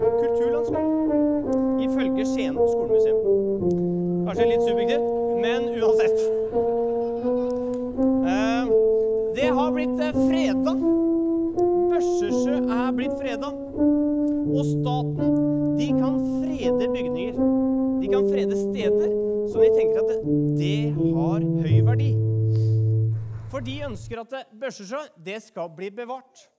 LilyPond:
\new Staff \with { instrumentName = "tuba" } { \time 4/4 \tempo 4 = 83 ais4 dis'8 d'8 c'4. ais8 | a8 g8 f4 ais2 | a4 ais4 b4 c'4 | a4 b4 c'4 e'4 |
f'4 b4 cis'4 d'4 | d4 d'4 c'4 b4 | c'4 g4 gis4 a4 | d4 e4 a,2 | }